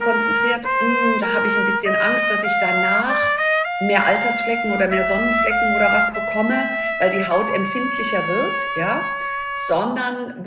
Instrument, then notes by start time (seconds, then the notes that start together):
trumpet
0.00 A#4
0.63 C5
1.22 A#4
1.84 D#5
2.43 F5
3.08 D5
3.37 D#5
3.64 F5
4.90 E5
5.50 F5
6.13 E5
7.30 C#5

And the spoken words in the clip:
konzentriert, mh, hm, da habe ich ein bisschen Angst, dass ich danach mehr Altersflecken oder mehr Sonnenflecken oder was bekomme, weil die Haut empfindlicher wird, ja, sondern